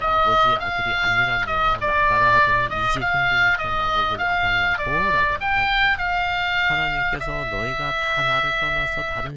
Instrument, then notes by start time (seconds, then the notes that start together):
oboe
0.00 D#5
0.59 F5
1.46 D#5
1.81 D5
2.69 D#5
3.00 F5
3.58 D#5
4.18 F5
4.78 D5
5.40 G5
5.98 F5
7.19 E5